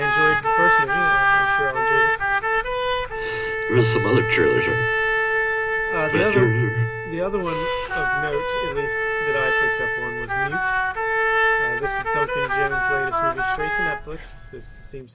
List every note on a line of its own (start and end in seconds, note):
0.00 0.43 G#4
0.43 0.86 A4
0.86 1.74 G4
1.74 2.18 A4
2.19 2.41 G4
2.41 2.63 A4
2.63 3.07 B4
3.09 7.45 A4
7.45 7.88 B4
7.88 8.31 F#4
8.31 8.75 B4
8.75 10.27 A4
10.27 10.49 G4
10.50 10.94 F#4
10.95 11.82 A4
11.82 12.04 G4
12.04 12.26 A4
12.27 12.48 B4
12.48 12.69 G4
12.69 13.10 F#4
13.10 13.32 E4
13.36 13.57 F#4
13.57 14.01 G#4